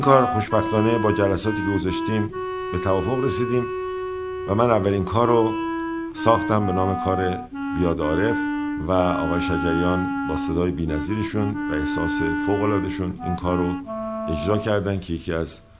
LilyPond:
\new Staff \with { instrumentName = "clarinet" } { \time 4/4 \tempo 4 = 130 b4 e'2 dis'4 | e'4 fis'2.~ | fis'2.~ fis'16 e'8.~ | e'4~ e'16 dis'4 b4.~ b16~ |
b16 cis'4 d'2 cis'8.~ | cis'2.~ cis'8 d'8 | e'8 cis'8 d'2.~ | d'8 b8 cis'4 a2 | }